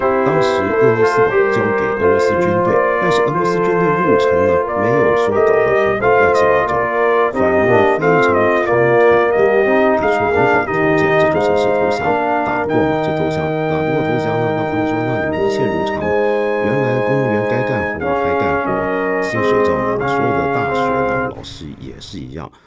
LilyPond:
<<
  \new Staff \with { instrumentName = "trumpet" } { \time 4/4 \tempo 4 = 90 c''1 | d''4 c''2 d''4 | dis''4 f''8 dis''8 d''4 dis''4 | f''8 dis''8 d''4 dis''4 f''4 |
dis''4 f''2 g''4~ | g''2. ais''4 | gis''2. f''4 | dis''2 f''2 | }
  \new Staff \with { instrumentName = "horn" } { \time 4/4 g'4 a'4 ais'4 c''4~ | c''8 ais'8 a'4 c''4 ais'4~ | ais'4 c''4 ais'4 g'4 | f'2 g'4 gis'4 |
g'4 c''4 ais'2~ | ais'1 | c''2. gis'4 | ais'4 gis'2. | }
  \new Staff \with { instrumentName = "trombone" } { \time 4/4 e'4. f'8 g'4 f'4~ | f'1 | g'4 f'2 dis'8 d'8 | c'4 ais4. dis'4 d'8 |
dis'2 d'4 dis'4~ | dis'1~ | dis'2. cis'4~ | cis'4 c'4 cis'4 c'4 | }
  \new Staff \with { instrumentName = "tuba" } { \time 4/4 c'8 b8 a4 g4 a8 f8 | ais4 f4 a4 ais4 | a8 g8 a4 ais4 c'8 ais8 | a4 ais4 g8 c'8 gis8 ais8 |
dis4 gis4 ais4 dis4~ | dis2 dis'4 g4 | gis2. cis'4 | fis4 gis4 cis2 | }
>>